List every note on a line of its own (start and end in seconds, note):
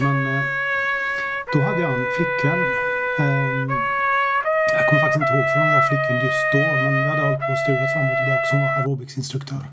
0.00 1.46 C#5
1.47 3.68 B4
3.68 4.42 C#5
4.44 5.18 D#5
5.20 5.89 E5
5.89 7.37 D#5
7.41 8.86 E5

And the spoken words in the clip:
Men eh, då hade jag en flickvän. Ehm, jag kommer faktiskt inte ihåg för hon var flickvän just då. Men vi hade hållit på och strulat fram och tillbaka. Som var aerobicsinstruktör.